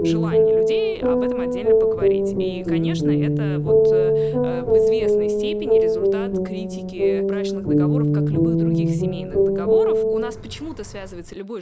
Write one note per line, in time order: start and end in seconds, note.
0.00 0.31 E3
0.31 0.97 A3
1.01 1.64 B3
1.64 1.97 A3
2.00 2.33 G3
2.35 2.66 F#3
2.66 2.98 E3
2.98 3.65 D3
3.66 4.32 A3
4.32 4.66 B3
4.66 5.00 A3
5.00 5.66 G#3
5.66 5.99 A3
5.99 6.31 G3
6.31 6.98 F#3
6.98 7.65 G3
7.65 8.32 D3
8.33 8.99 E3
8.99 9.32 F#3
9.34 9.65 G3
9.65 10.31 A3